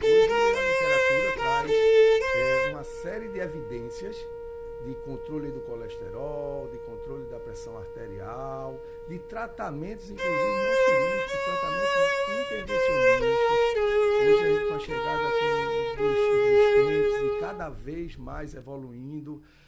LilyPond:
\new Staff \with { instrumentName = "violin" } { \time 4/4 \tempo 4 = 109 a'8 ais'8 c''4. ais'8 a'4 | c''4 ais'2.~ | ais'1~ | ais'1~ |
ais'2~ ais'8 c''4.~ | c''8 cis''2~ cis''8 c''4 | ais'4 gis'2 ais'4~ | ais'4 gis'2. | }